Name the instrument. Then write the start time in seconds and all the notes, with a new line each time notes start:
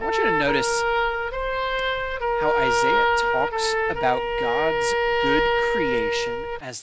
oboe
0.00 A4
0.46 A#4
1.32 C5
2.19 A#4
3.51 A4
3.94 A#4